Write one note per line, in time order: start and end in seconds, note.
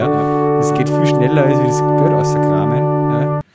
0.00 3.41 D3
0.00 0.86 F#4
0.00 0.84 A4
0.00 3.41 D5
0.84 3.41 D4
0.84 3.41 F#4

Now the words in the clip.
ja. Und es geht viel schneller, als wie das Geld auskramen. Ja.